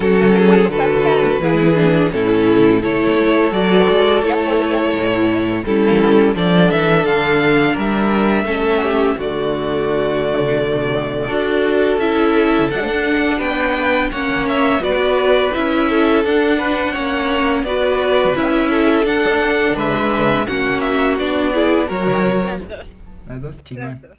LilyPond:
<<
  \new Staff \with { instrumentName = "violin" } { \time 4/4 \tempo 4 = 85 a'4 b'2 a'4 | cis''4 d''4 cis''2 | a'4 d''8 e''8 f''4 e''4~ | e''4 d''2.~ |
d''4 e''4 fis''4 g''4 | fis''8 e''8 d''4 e''4 fis''4~ | fis''4 d''4 e''4 fis''4 | e''4 fis''8 e''8 d''4 cis''4 | }
  \new Staff \with { instrumentName = "violin" } { \time 4/4 fis'8 gis'8 a'4 gis'4 e'4 | a'1 | e'4 a'2 ais'4 | a'8 g'8 fis'2. |
a'2. b'4 | cis''4 b'4. a'4 b'8 | cis''4 b'4. a'4. | b'4 fis'4. gis'8 ais'4 | }
  \new Staff \with { instrumentName = "viola" } { \time 4/4 cis'4 fis'4 e'8 d'8 cis'4 | e'4 fis'4 e'2 | cis'4 d'2. | cis'4 a2. |
fis'4 e'4 d'2 | cis'4 fis'4 e'4 d'4 | cis'4 fis'4 e'4 d'4~ | d'4 cis'4 d'8 e'8 fis'4 | }
  \new Staff \with { instrumentName = "cello" } { \time 4/4 fis4 d4 e4 a,4 | a4 fis8 gis8 a4 a,4 | g4 f8 e8 d4 g4 | a4 d2. |
d'4 cis'4 d'4 b4 | ais4 b4 cis'4 d'4 | ais4 b4 cis'4 d'4 | gis4 ais4 b4 fis4 | }
>>